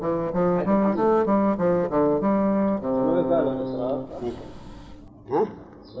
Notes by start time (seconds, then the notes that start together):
0.00 E3
0.33 F3
0.64 G3
0.95 A3
1.25 G3
1.57 F3
1.89 D3
2.20 G3
2.80 C3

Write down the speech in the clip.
إزعاج عظيم. ولو يفعل الإسراف؟ إيه. ها؟